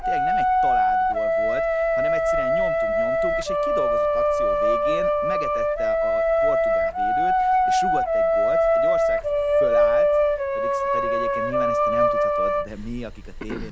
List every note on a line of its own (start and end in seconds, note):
0.00 1.13 F#5
1.13 3.44 E5
3.45 5.75 D5
5.75 6.91 E5
6.92 8.05 F#5
8.05 9.20 E5
9.23 10.37 D5
10.37 11.51 C#5
11.51 12.67 D5